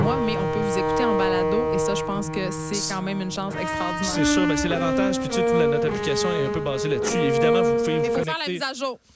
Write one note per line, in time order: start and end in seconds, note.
0.00 3.53 D#3
3.54 4.12 D#4
4.12 4.71 D4
4.72 5.29 C4
5.29 5.88 A#3
5.89 7.06 G#3
7.08 8.24 A#3